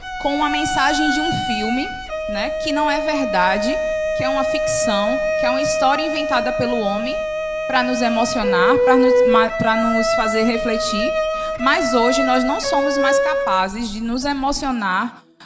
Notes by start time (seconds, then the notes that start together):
0.00 F#5
2.09 D#5
8.43 B4
9.49 E5
10.52 D#5
11.59 E5
12.63 C#5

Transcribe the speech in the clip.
com uma mensagem de um filme, né, que não é verdade, que é uma ficção, que é uma história inventada pelo homem para nos emocionar, para nos, nos fazer refletir. Mas hoje nós não somos mais capazes de nos emocionar